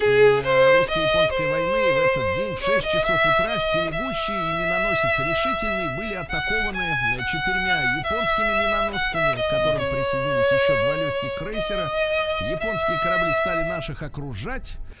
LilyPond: \new Staff \with { instrumentName = "violin" } { \time 4/4 \tempo 4 = 138 gis'4 c''4 dis''4 c''4~ | c''2 cis''8 dis''8 e''4 | dis''4 e''2.~ | e''2~ e''8 fis''4 gis''8~ |
gis''8 fis''2 e''4.~ | e''8 fis''8 e''8 dis''4 cis''4.~ | cis''2~ cis''8 dis''4.~ | dis''4 e''2. | }